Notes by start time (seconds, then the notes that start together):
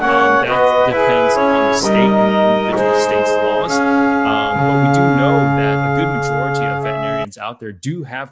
0.00 A#3 C#4 C#5 F#5
0.46 B3 F#4 B4 D#5
0.90 E4 G#4 B4
1.35 C#4 C#5
1.81 G3 D#4 A#4 D#5
2.74 G#3 G#4 C5
3.65 C#4 F5
4.55 C#3
6.82 E5